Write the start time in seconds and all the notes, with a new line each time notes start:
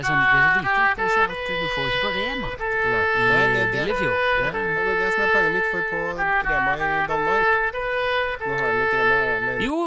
0.02 F#4
0.62 G4
0.97 A4
1.28 B4
2.59 A4
3.88 B4
4.52 A4
6.17 G4
6.43 F#4
6.78 G4
7.08 A4
7.73 B4
8.40 A4